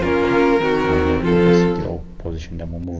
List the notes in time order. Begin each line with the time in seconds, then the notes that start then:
0.00 A#3 C#4 F4 A#4
0.59 D#3 C4 F#4
1.22 F3 F4 A4